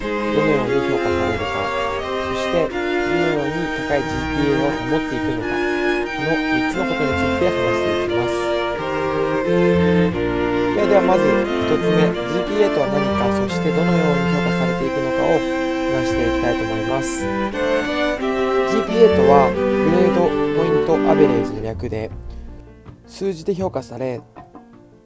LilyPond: <<
  \new Staff \with { instrumentName = "violin" } { \time 4/4 \tempo 4 = 89 c''4 f''2 dis''4 | f''4 g''2. | gis''4 g''4 f''4 dis''4 | d''4 c''2 ais'4 |
c''4 dis''4 d''2 | f''2 g''2~ | g''2 fis''4 e''4 | d''8 c''8 b'4 a'4 g'4 | }
  \new Staff \with { instrumentName = "violin" } { \time 4/4 gis'2 cis''4 c''4 | ais'1~ | ais'2 c''2 | ais'2 a'4 f'4~ |
f'2. ais'4 | c''1~ | c''4. b'8 c''8 d''8 g'4 | a'4 g'4. fis'8 d'4 | }
  \new Staff \with { instrumentName = "viola" } { \time 4/4 dis'4 f'4 g'2 | f'4 dis'2. | f'4 dis'4 c'4 f'4~ | f'4 g'4 f'8 dis'8 d'4 |
c'8 ais8 c'8 a8 ais8 d'8 g'4 | a'2 e'2~ | e'2 d'4 c'4 | a4 b8. c'16 d'8 a8 b4 | }
  \new Staff \with { instrumentName = "cello" } { \time 4/4 gis4 cis'8 c'8 ais4 c'4 | d'4 dis'4 dis4 dis'4 | d'4 dis'4 a2 | ais4 dis4 f4 ais,4 |
a8 g8 a8 f8 ais8 a8 g4 | f2 c'2~ | c'4. g8 a8 b8 c'4 | fis4 g4 d4 g4 | }
>>